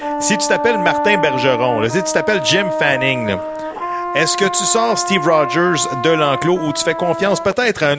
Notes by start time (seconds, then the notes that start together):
0.00 D4
1.87 D#4
3.79 F4
6.55 E4